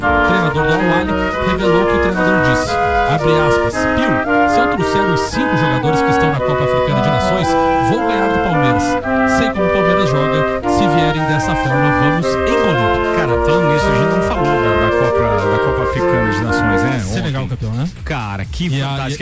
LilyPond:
<<
  \new Staff \with { instrumentName = "flute" } { \time 4/4 \tempo 4 = 113 ais'2 dis''4 d''4 | dis''4 f''4 d''4 dis''4 | f''4 ais''4 gis''4 fis''4 | dis''4 e''4 g''4 f''4~ |
f''4 e''4 d''4 dis''4 | f''4 g''2 dis''4 | f''8 dis''8 d''4 dis''4 f''8 dis''8 | d''4 c''2 ais'4 | }
  \new Staff \with { instrumentName = "oboe" } { \time 4/4 f'4 fis'8 gis'8 ais'8 b'8 ais'8 gis'8 | fis'4 b'4 ais'4 gis'8 g'8 | f'4 ais'4 b'4 cis''4 | b'2. c''4 |
d''8 b'8 g'4 d''4 c''4 | ais'4. c''8 d''4 c''4~ | c''4 ais'2 c''4~ | c''8 ais'4. a'4 f'4 | }
  \new Staff \with { instrumentName = "clarinet" } { \time 4/4 ais4 dis'4. fis'8 f'4 | dis'4 gis'4 f'4 dis'4 | ais'8 gis'8 g'4 dis'4 cis'4 | fis'4 b4 e'2 |
d'4 c'4 g'2 | f'4 dis'4 d'4 g'4 | f'2 g'4 f'4~ | f'8 g'16 gis'16 g'4 f'8 dis'8 d'4 | }
  \new Staff \with { instrumentName = "bassoon" } { \time 4/4 d4 dis8 f8 fis8 gis8 ais4 | b4 gis4 ais4 c'4 | d'4 dis'4 gis4 ais4 | b4 g8 fis8 e4 a4 |
b4 c'4 b4 c'4 | d'4 dis'4 b4 c'8 ais8 | a4 ais4 g4 a4 | ais4 dis4 f4 ais,4 | }
>>